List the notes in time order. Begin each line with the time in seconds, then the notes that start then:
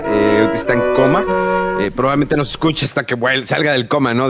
0.00 C#3 E4 A#4 E5
0.63 B2 F#4 B4 D5
1.26 F#3 A#4 C#5